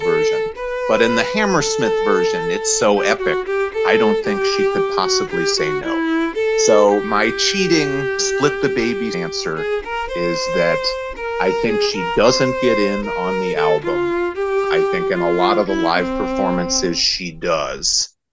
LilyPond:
\new Staff \with { instrumentName = "violin" } { \time 4/4 \tempo 4 = 113 a'4 b'2 a'4~ | a'4. g'8 fis'8 g'8 a'4 | g'4. fis'8 g'8 fis'8 e'4 | a'4 g'2.~ |
g'2 gis'8 ais'8 c''4~ | c''4 ais'4 gis'8 ais'8 c''4~ | c''8 ais'4 a'8 f'4 g'4~ | g'8 f'4 e'8 c'2 | }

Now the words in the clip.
version. But in the Hammersmith version, it's so epic, I don't think she could possibly say no. So my cheating split the baby answer is that I think she doesn't get in on the album. I think in a lot of the live performances she does,